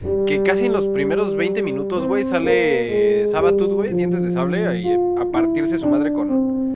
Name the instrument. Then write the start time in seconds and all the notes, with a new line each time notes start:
tuba
0.03 G3
1.95 C4
2.45 A#3
2.88 G#3
3.38 G3
3.90 F3
4.83 F4
5.32 E4
5.82 D4
6.28 C4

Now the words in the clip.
Que casi en los primeros 20 minutos, güey, sale Sabatooth, güey, dientes de sable, y a partirse su madre con,